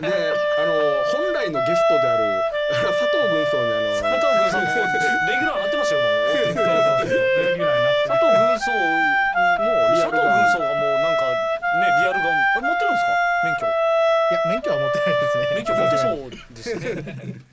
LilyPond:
\new Staff \with { instrumentName = "clarinet" } { \time 4/4 \tempo 4 = 119 d''2. e''4~ | e''4 d''2. | e''4 fis''2 d''4~ | d''4 e''4 c''4 d''4 |
e''4 g''4. f''8 e''4 | f''4 e''2 f''4 | g''4 f''2 e''4~ | e''4 d''2 e''4 | }